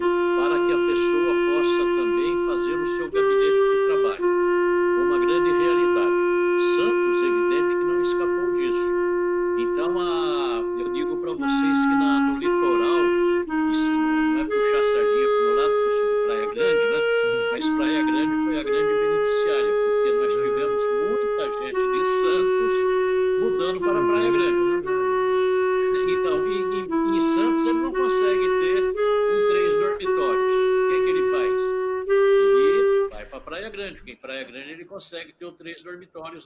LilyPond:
\new Staff \with { instrumentName = "clarinet" } { \time 4/4 \tempo 4 = 58 f'2. g'4 | f'1~ | f'2. cis'4 | f'4 dis'4 gis'2 |
ais'4 dis'4 gis'2~ | gis'4 fis'2 f'4 | fis'2 e'4 fis'4 | gis'4 fis'2 g'4 | }